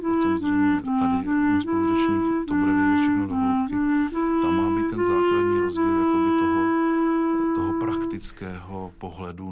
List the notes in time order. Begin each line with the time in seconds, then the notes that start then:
0.00 E4
0.39 D4
0.82 C4
1.23 D4
1.64 E4
2.45 D4
3.27 C4
3.68 D4
4.11 E4
4.94 F4
5.72 E4